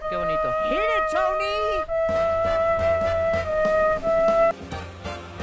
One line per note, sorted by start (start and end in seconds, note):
0.00 1.86 D#5
1.87 3.44 E5
3.44 3.98 D#5
4.02 4.51 E5